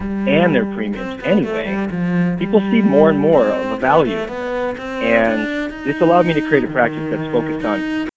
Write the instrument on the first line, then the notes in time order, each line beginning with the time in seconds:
cello
0.00 G3
0.95 C4
1.20 B3
1.43 A3
1.65 G3
1.90 F3
2.39 G3
3.33 C4
3.82 B3
4.05 A3
4.27 B3
4.77 C4
5.25 D4
5.69 D#4
6.68 D#3
7.60 D#4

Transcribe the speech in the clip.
and their premiums anyway, people see more and more of a value in this. And this allowed me to create a practice that's focused on